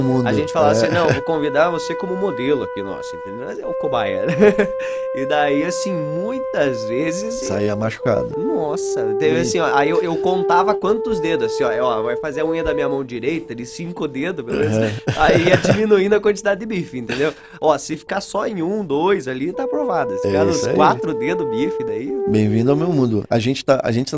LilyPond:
\new Staff \with { instrumentName = "horn" } { \time 4/4 \tempo 4 = 83 b'1~ | b'4 c''2.~ | c''2. b'8 a'8 | g'4 a'4 g'4 a'4~ |
a'4 b'4 a'2~ | a'1~ | a'2. b'4~ | b'4 a'4. g'8 fis'4 | }